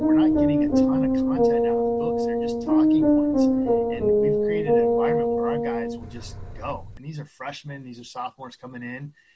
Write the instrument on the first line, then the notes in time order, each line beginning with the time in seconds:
tuba
0.00 D#4
0.35 D4
0.71 C4
1.35 A#3
2.66 D#4
3.01 D4
3.33 C4
3.66 A#3
4.00 G#3
4.65 A#3